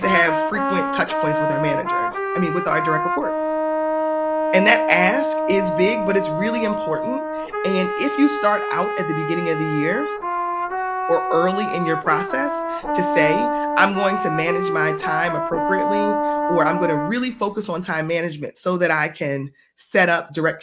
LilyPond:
\new Staff \with { instrumentName = "trombone" } { \time 4/4 \tempo 4 = 112 f'8 dis'8 cis'4 dis'4. f'8 | g'4 f'4 dis'2~ | dis'1~ | dis'2 gis'2~ |
gis'2. f'4 | fis'2~ fis'8 g'8 e'4 | d'2 fis'4 g'4 | fis'8 e'8 d'2. | }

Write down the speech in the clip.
to have frequent touch points with our managers, I mean, with our direct reports. And that ask is big, but it's really important. And if you start out at the beginning of the year or early in your process to say, I'm going to manage my time appropriately, or I'm going to really focus on time management so that I can set up direct